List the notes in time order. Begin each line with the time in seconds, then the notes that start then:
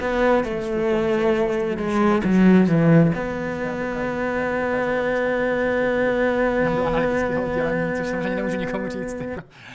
0.00 B3
0.44 A3
1.77 G#3
2.23 F#3
2.67 E3
3.15 B3